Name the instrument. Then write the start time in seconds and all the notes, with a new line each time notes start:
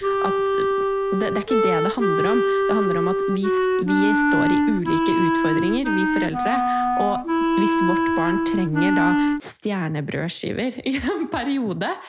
clarinet
0.01 G4
1.46 A4
1.98 G4
3.40 F#4
3.84 D4
4.83 E4
5.81 D#4
6.30 B3
7.24 E4
8.71 D4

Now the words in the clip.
At, det, det er ikke det det handler om. Det handler om at vi, vi står i ulike utfordringer, vi foreldre. Og hvis vårt barn trenger da stjernebrødskiver i en periode,